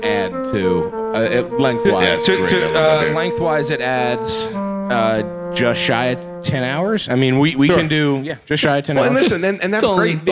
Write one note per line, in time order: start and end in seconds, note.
0.00 0.30 A#3
0.30 0.60 C4
0.60 0.90 A#3
0.90 1.20 A3
1.24 1.49 F3
1.49 3.91 A#3
3.94 4.51 A3
4.51 5.12 G3
5.15 6.97 F3